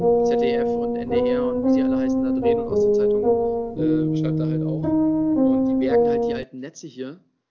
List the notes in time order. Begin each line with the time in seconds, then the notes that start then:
0.00 A#3
1.10 B3
1.62 C4
2.42 A#3
2.70 G#3
3.22 A#3
3.76 D#3
4.83 D#4
5.36 C4
5.88 A#3